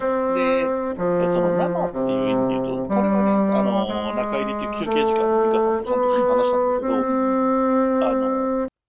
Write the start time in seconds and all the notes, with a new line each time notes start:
0.00 C4
0.97 F3
1.92 C3
2.88 G3
3.88 G#3
4.85 A3
5.85 B3
6.80 C4